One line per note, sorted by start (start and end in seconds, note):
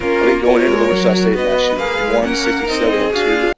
0.00 0.66 A#3
0.00 0.42 C#4
0.00 0.43 F4
0.00 0.42 A#4
0.43 0.88 F4
0.43 1.32 A#4
0.43 1.32 C#5
0.66 0.88 G#3
0.89 1.34 F#3
0.89 1.77 F#4
1.34 1.76 B3
1.34 2.23 B4
1.34 1.78 D#5
1.76 1.99 A#3
1.76 2.19 G#4
1.76 2.22 F5
2.00 2.22 G#3
2.19 2.69 A#3
2.19 2.64 C#4
2.19 2.90 A#4
2.19 2.68 F#5
2.65 3.13 C4
2.65 3.10 D#4
2.65 3.12 D#5
2.90 3.53 G#4
3.10 3.53 D4
3.10 3.32 F#4
3.10 3.53 F5
3.34 3.53 F4